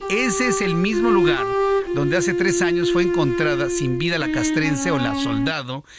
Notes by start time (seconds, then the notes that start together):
0.00 G4
0.92 F4
1.36 G4
1.86 F4
4.19 D#4
4.61 C#4